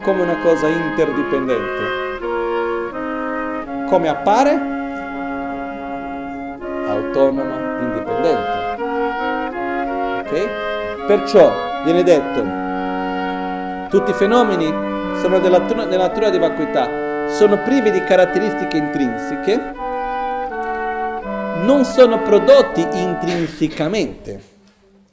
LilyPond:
<<
  \new Staff \with { instrumentName = "flute" } { \time 4/4 \tempo 4 = 82 c''4. cis''8 dis''4 cis''4 | dis''4 f''2.~ | f''4 dis''8 cis''8 dis''4 f''4 | fis''4 f''4 dis''4 f''4~ |
f''4 fis''2 d''4~ | d''4 e''2 fis''4~ | fis''2. g''4 | fis''4 e''2 fis''4 | }
  \new Staff \with { instrumentName = "oboe" } { \time 4/4 gis'2 c''4 ais'4 | gis'1~ | gis'2. c''4 | ais'4 gis'8 ais'8 c''4 cis''4~ |
cis''8 b'8 ais'2 fis'4 | b'2 a'2~ | a'2. b'4 | fis'4 b'4 a'2 | }
  \new Staff \with { instrumentName = "clarinet" } { \time 4/4 dis'4. f'8 fis'4 f'4 | dis'4 cis'2.~ | cis'4 f'4 dis'4 gis'4 | cis'8 dis'8 f'8 fis'8 gis'2 |
cis'2. b8 cis'8 | d'2 cis'4 d'4~ | d'1~ | d'2 cis'4 a4 | }
  \new Staff \with { instrumentName = "bassoon" } { \time 4/4 gis2. ais4 | c'4 cis'2 cis4~ | cis4 cis'4 c'4 ais8 gis8 | ais8 c'8 cis'4 gis4 cis'8 b8 |
cis'8 cis8 fis2 b8 a8 | g8 fis8 g8 e8 a4 d4~ | d4 d'4 cis'4 b4 | a4 g4 a4 d4 | }
>>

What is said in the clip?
come una cosa interdipendente? Come appare? Autonoma, indipendente. Ok? Perciò viene detto, tutti i fenomeni sono della natura, della natura di vacuità, sono privi di caratteristiche intrinseche, non sono prodotti intrinsecamente